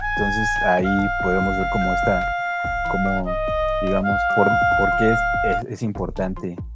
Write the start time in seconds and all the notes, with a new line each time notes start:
0.00 G#5
0.83 F5
3.24 D#5
4.02 F5